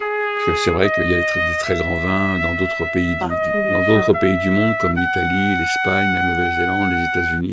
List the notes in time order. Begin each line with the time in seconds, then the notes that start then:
0.00 G#4
0.82 D#5
1.63 E5
3.29 D#5
4.13 E5
4.95 F#5